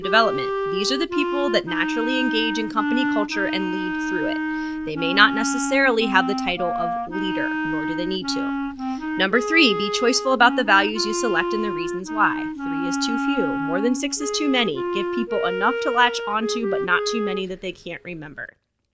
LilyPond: \new Staff \with { instrumentName = "clarinet" } { \time 4/4 \tempo 4 = 110 g'2 f'4 dis'4~ | dis'4 d'4 dis'2~ | dis'4 cis'2 c'4 | ais4 dis'2 cis'4 |
c'8 dis'8 gis'2 cis'8 dis'8 | f'2 dis'4 cis'4~ | cis'2 gis'4 f'4 | ais'2 gis'8 g'8 gis'4 | }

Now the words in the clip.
development. These are the people that naturally engage in company culture and lead through it. They may not necessarily have the title of leader, nor do they need to. Number three, be choiceful about the values you select and the reasons why. Three is too few. More than six is too many. Give people enough to latch onto, but not too many that they can't remember.